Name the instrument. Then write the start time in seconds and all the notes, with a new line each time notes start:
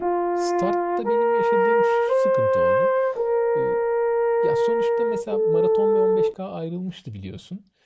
horn
0.00 F4
1.04 A#4
2.08 C5
3.16 A#4
5.28 A4